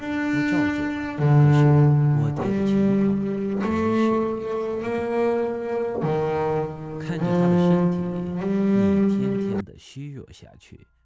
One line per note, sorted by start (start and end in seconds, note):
0.00 1.18 D4
1.18 2.38 D3
2.42 3.62 G3
3.63 4.83 A3
4.83 6.02 A#3
6.02 7.20 D#3
7.20 8.40 F3
8.40 9.60 G3